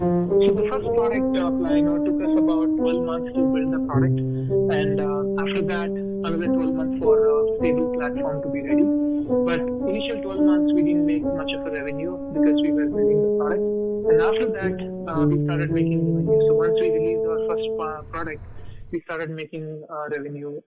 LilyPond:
\new Staff \with { instrumentName = "tuba" } { \time 4/4 \tempo 4 = 107 f8 g8 gis8 ais8 c'4 d'4 | dis'4 b4 c'4 c4 | g2.~ g8 c'8~ | c'8 a4 b4 cis'4 d'8~ |
d'8 b4 cis'4 d'4. | cis'2 d'4 gis4~ | gis4 a4 fis4 d4 | e4 a2. | }